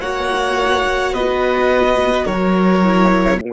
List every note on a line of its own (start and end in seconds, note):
0.00 1.13 A#3
0.00 2.83 F#4
0.00 1.13 C#5
0.00 1.13 F#5
1.13 2.26 B3
1.13 2.25 B4
1.13 2.25 D#5
2.25 3.39 F#3
2.25 3.39 A#4
2.25 3.38 C#5
2.83 3.40 E4